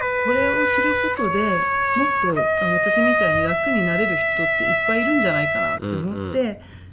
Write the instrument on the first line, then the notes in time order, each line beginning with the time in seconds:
trumpet
0.00 B4
1.16 C#5
2.35 D#5
3.47 E5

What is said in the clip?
これを知ることでもっとあの私みたいに楽になれる人っていっぱいいるんじゃないかなって思って、うんう